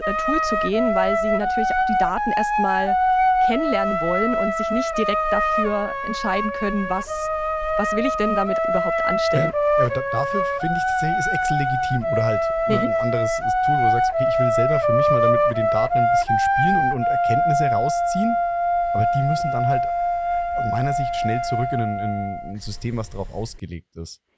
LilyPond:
\new Staff \with { instrumentName = "flute" } { \time 4/4 \tempo 4 = 85 dis''4 e''4 fis''4 gis''4 | fis''4 e''2 dis''4 | cis''2 dis''2 | e''4. d''8 cis''4 fis''4~ |
fis''4 e''2 fis''4 | e''4 d''4 e''8 f''8 g''4 | f''1~ | f''1 | }